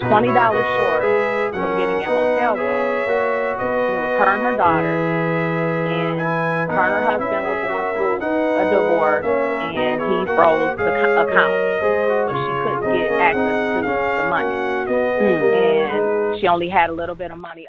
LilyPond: <<
  \new Staff \with { instrumentName = "trumpet" } { \time 4/4 \tempo 4 = 117 b'8 cis''8 dis''4 e''4 fis''4~ | fis''4 e''2 dis''4~ | dis''4 e''2. | gis''4 fis''4 e''2 |
fis''2 e''4 dis''8 cis''8 | fis''4 f''4 dis''2 | cis''4 dis''4 fis''4 f''4 | fis''4 dis''4.~ dis''16 cis''16 b'4 | }
  \new Staff \with { instrumentName = "horn" } { \time 4/4 fis'4 b'2 ais'4 | b'4 cis''2 b'4~ | b'1~ | b'2. ais'4 |
b'2 cis''8 ais'8 fis'8 gis'8 | ais'8 c''8 cis''2 c''4 | gis'1 | fis'4. gis'8 ais'4 gis'4 | }
  \new Staff \with { instrumentName = "trombone" } { \time 4/4 dis'8 e'8 fis'4 gis'4 cis'4 | dis'4 gis'4 fis'2~ | fis'4 gis'2. | e'4 dis'4 e'8 gis'8 fis'8 e'8 |
dis'2 cis'4 dis'8 e'8 | fis'4 gis'4 ais'4 gis'8 fis'8 | f'4 dis'8 cis'8 dis'4 cis'4~ | cis'4 b4 ais4 dis'4 | }
  \new Staff \with { instrumentName = "tuba" } { \time 4/4 b,4 b8 ais8 gis4 fis4 | b2 ais4 b4~ | b4 e2.~ | e4 b4 cis'2 |
dis'4 gis4 ais4 b4 | ais4 gis4 fis4 gis4 | cis4 c'8 ais8 c'4 cis'4 | ais4 b4 g4 gis4 | }
>>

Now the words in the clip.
$20 short from getting a hotel room. And it was her and her daughter. And her and her husband were going through a divorce and he froze the account. So she couldn't get access to the money mm. and she only had a little bit of money